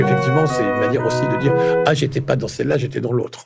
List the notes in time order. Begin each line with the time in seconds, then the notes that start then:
0.00 A#3 F#4 C#5 F#5
0.48 B3 B4 D#5
0.92 B2 D#4 F#4 B4
1.43 E3 B3 G#4